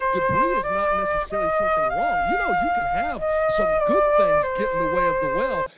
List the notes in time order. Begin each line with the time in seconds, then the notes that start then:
0.00 C5
0.63 D5
1.29 D#5
1.89 F5
3.18 D#5
3.79 D5
4.42 C5